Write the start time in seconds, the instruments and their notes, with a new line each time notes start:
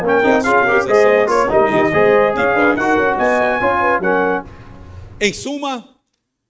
0.00 tuba A#3, trombone C#4, horn A#4
0.07 trumpet G5
0.23 tuba C4, trombone D#4
0.43 tuba C#4, trombone F4, horn G#4, trumpet F5
0.64 trombone G4, horn A#4
0.86 tuba G#3, trombone G#4, horn C5, trumpet D#5
1.26 tuba A#3, trombone F4, trumpet C#5, horn C#5
1.49 tuba G3, trombone D#4, horn A#4, trumpet D#5
1.70 tuba D#3, horn G4
1.93 tuba G#3, trombone G#4, horn C5
2.34 tuba C#4, horn C#5, trumpet F5
2.54 tuba D4, horn B4
2.75 tuba D#4, trombone F#4, horn A#4, trumpet F#5
2.96 tuba C#4
3.16 tuba B3, horn D#5, trumpet G#5
3.59 tuba C#4, trombone F4, horn C#5
3.80 horn B4
3.99 tuba F#3, trombone C#4, horn A#4, trumpet F#5